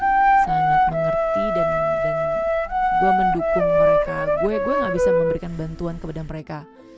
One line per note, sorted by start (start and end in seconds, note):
0.00 0.45 G5
0.46 0.90 F#5
0.91 2.68 E5
2.68 3.35 F#5
3.38 3.59 E5
3.59 4.04 D5
4.05 4.26 C#5
4.26 4.36 D5
4.36 4.47 E5
4.50 4.95 C#5
4.95 5.40 B4